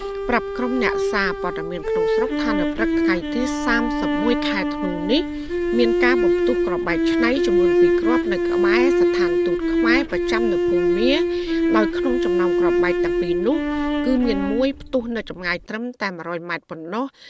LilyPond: \new Staff \with { instrumentName = "viola" } { \time 4/4 \tempo 4 = 131 g'1 | a'4 d'4 e'4 d'4~ | d'1 | f'2. e'4 |
f'4. e'8 f'2~ | f'4 e'4 f'2~ | f'4 e'4 f'2~ | f'4. d'4. cis'4 | }